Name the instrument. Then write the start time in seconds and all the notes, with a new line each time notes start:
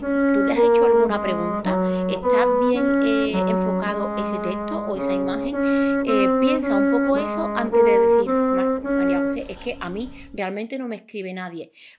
bassoon
0.00 C#4
0.55 A#3
1.07 G#3
1.63 F#3
2.21 B3
2.73 C#4
3.32 F#3
3.84 G#3
4.94 C#3
5.51 C#4
6.06 C4
6.60 C#4
7.13 G#3
7.71 A#3
8.25 C4
8.83 C#4